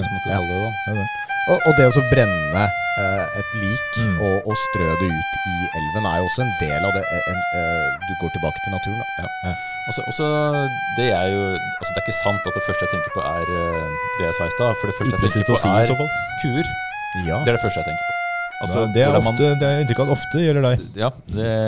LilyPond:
\new Staff \with { instrumentName = "trumpet" } { \time 4/4 \tempo 4 = 94 g''4. gis''8 g''8 f''8 dis''4 | f''4 d''2 c''4 | g''4 a''4 g''8 f''8 e''8 f''8~ | f''8 g''2 fis''4.~ |
fis''8 g''4 fis''4 e''4 d''8~ | d''8 cis''4 b'2 cis''8 | dis''8 f''4 fis''4 gis''8 fis''8 f''8~ | f''4 fis''2. | }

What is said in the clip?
hvis man kan Ja. kalle det det. da. Det det. Og, og det å brenne et lik Mm. og, og strø det ut i elven er jo også en del av det. En, en, du går tilbake til naturen, da. Også, også det er jo altså Det er ikke sant at det første jeg tenker på, er eh, det jeg sa i stad. For det første jeg tenker på, er kuer. Ja. Det er det første jeg tenker på. Altså, det, er ofte, man- det er inntrykk av at ofte gjelder deg. Ja, det,